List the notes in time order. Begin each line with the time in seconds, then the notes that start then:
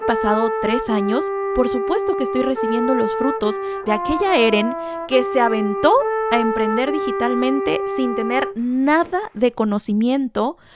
0.00 A4
0.86 G4
2.54 A4
3.41 G4
3.86 F4
4.25 E4
5.10 G4
5.99 A4
6.84 G4